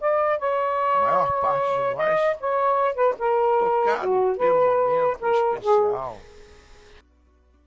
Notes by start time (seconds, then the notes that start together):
0.00 D5
0.38 C#5
1.96 D#5
2.40 C#5
2.95 B4
3.19 A#4
3.99 F#4
4.37 B4
5.20 A#4
5.61 G#4